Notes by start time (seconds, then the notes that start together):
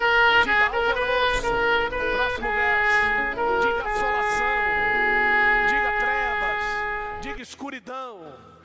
0.00 A#4
0.45 G#4
0.72 A#4
0.94 B4
1.43 A#4
1.91 B4
2.41 G#4
3.36 A#4
3.84 G#4